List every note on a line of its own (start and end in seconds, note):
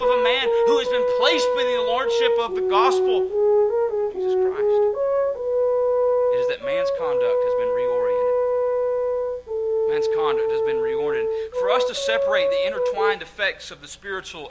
0.00 0.41 B4
0.42 0.83 A#4
0.83 2.02 B4
2.02 2.44 A#4
2.48 3.29 F#4
3.29 3.69 G#4
3.69 3.89 A#4
3.89 4.10 G#4
4.13 4.54 F#4
4.54 4.93 G#4
4.93 5.34 C#5
5.35 6.58 B4
6.60 6.97 C#5
6.97 9.44 B4
9.47 11.52 A4
11.52 11.93 B4
11.94 12.74 C#5
12.74 12.95 B4
12.96 13.16 A4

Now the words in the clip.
of a man who has been placed within the lordship of the gospel? Jesus Christ. It is that man's conduct has been reoriented. Man's conduct has been reoriented. For us to separate the intertwined effects of the spiritual